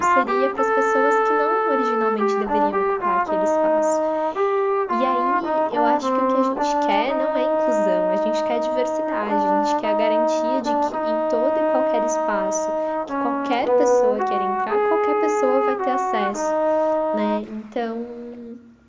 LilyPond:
\new Staff \with { instrumentName = "trombone" } { \time 4/4 \tempo 4 = 110 f'8 g'8 a'2. | g'8 d'8 g'8 f'8 dis'2 | g'4 f'4 dis'8 d'8 c'4 | d'4 dis'2.~ |
dis'4 d'4 dis'4. d'8 | dis'1 | cis'4 b4 fis'4 gis'4~ | gis'4 fis'4 dis'2 | }